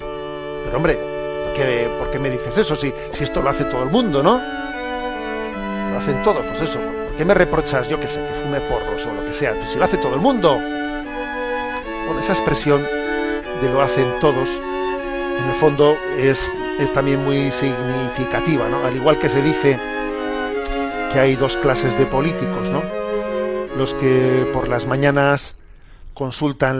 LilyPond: <<
  \new Staff \with { instrumentName = "violin" } { \time 4/4 \tempo 4 = 76 d''1 | e''4 fis''2 e''4~ | e''4 fis''2. | a''4 fis''4 gis''4 a''4 |
fis''4 gis''4. a''8 gis''4 | ais''2 gis''2 | fis''4 gis''8 fis''8 f''4 fis''8 f''8 | dis''2 cis''2 | }
  \new Staff \with { instrumentName = "violin" } { \time 4/4 a'1~ | a'2 b'2 | a'1~ | a'2 b'4 cis''4 |
a'4 d''4 cis''2~ | cis''4 dis''2 cis''8 b'8 | ais'4 gis'2 cis''4~ | cis''4 c''4 gis'2 | }
  \new Staff \with { instrumentName = "viola" } { \time 4/4 fis'1 | e'4 d'2. | cis'4 d'2. | a4 d'2 e'4 |
d'8 e'8 fis'4 f'8 fis'8 f'4 | fis'2. f'4 | fis'4 dis'4 cis'8 dis'8 f'4 | ais'4 gis'8 fis'8 e'2 | }
  \new Staff \with { instrumentName = "cello" } { \time 4/4 d1 | cis'4 d'8 cis'8 b8 a8 g4 | a4 d2 d'4 | cis'4 d'4 b4 a4 |
d'4 b4 cis'2 | fis'8 f'8 dis'8 cis'8 b4 cis'4 | dis'4 c'4 cis'8 c'8 ais8 gis8 | fis4 gis4 cis2 | }
>>